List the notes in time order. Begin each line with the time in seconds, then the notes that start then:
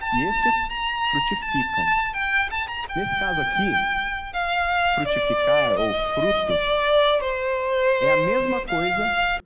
0.00 A5
0.69 A#5
1.42 A5
2.13 G5
2.50 A5
2.67 A#5
2.88 G5
4.33 F5
5.05 D5
5.76 D#5
6.49 D5
7.20 C5
8.67 F5